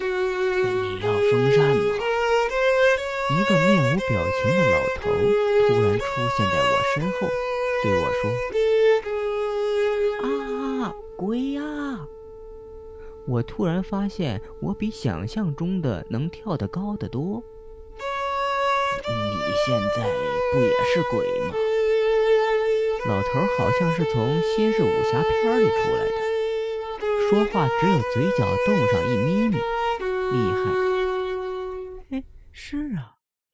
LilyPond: \new Staff \with { instrumentName = "violin" } { \time 4/4 \tempo 4 = 60 fis'4 gis'4 ais'8 c''8 cis''4 | c''4 gis'4 cis''4 b'4~ | b'8 a'8 gis'2 a'4~ | a'1~ |
a'2 cis''4 d''4 | b'4. a'4. b'4 | a'2. gis'8 ais'8 | b'4. ais'8 fis'2 | }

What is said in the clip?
你要风扇吗？一个面无表情的老头突然出现在我身后，对我说：“啊，鬼呀！”我突然发现，我比想象中的能跳得高得多。你现在不也是鬼吗？老头好像是从新式武侠片里出来的，说话只有嘴角动上一咪咪，厉害。哎，是啊。